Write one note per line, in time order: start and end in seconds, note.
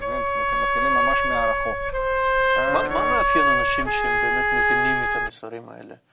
0.00 1.93 C#5
1.93 2.89 C5
2.89 3.85 C#5
3.85 5.30 G#4